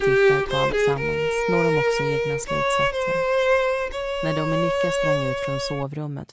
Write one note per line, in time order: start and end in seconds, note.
0.00 0.46 G4
0.49 0.71 C5
0.71 0.95 G#4
0.96 2.43 A#4
2.46 2.92 C#5
2.92 3.89 C5
3.91 5.83 C#5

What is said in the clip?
tittar på allt sammans når de också egna slutsatser. När Dominika sprang ut från sovrummet